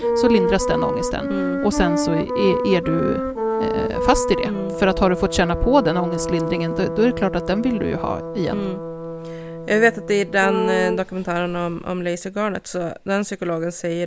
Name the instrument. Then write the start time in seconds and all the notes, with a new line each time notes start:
bassoon
0.00 A#3
0.56 B3
1.15 C#4
1.70 D4
2.26 B3
2.82 C4
3.34 A3
3.91 B3
4.52 E3
10.39 A3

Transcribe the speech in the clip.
Så lindras den ångesten. Mm. Och sen så är, är du eh, fast i det. Mm. För att har du fått känna på den ångestlindringen, då, då är det klart att den vill du ju ha igen. Mm. Jag vet att i den eh, dokumentären om, om Lacey Garnett, så den psykologen säger